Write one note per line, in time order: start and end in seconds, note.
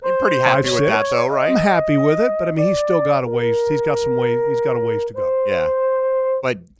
0.01 0.63 C5
0.63 1.28 C#5
1.29 2.57 D#5
2.57 3.22 D5
3.23 5.14 A#4
5.14 6.43 C5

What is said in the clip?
You're pretty happy five, with that, though, right? I'm happy with it, but I mean, he's still got a ways. He's got some ways. He's got a ways to go. Yeah, but